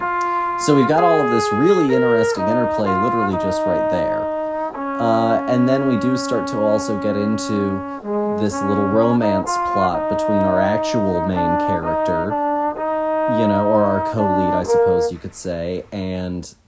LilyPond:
\new Staff \with { instrumentName = "trombone" } { \time 4/4 \tempo 4 = 127 f'2 gis'2 | ais'4 dis'4 f'4 dis'4~ | dis'2 cis'2~ | cis'1~ |
cis'4 gis4 cis'4. dis'8 | f'4 dis'2. | d'4 dis'4 d'4 dis'4~ | dis'2 d'4 ais4 | }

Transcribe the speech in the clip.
so we've got all of this really interesting interplay literally just right there. Uh, and then we do start to also get into this little romance plot between our actual main character, you know, or our co lead, I suppose you could say, and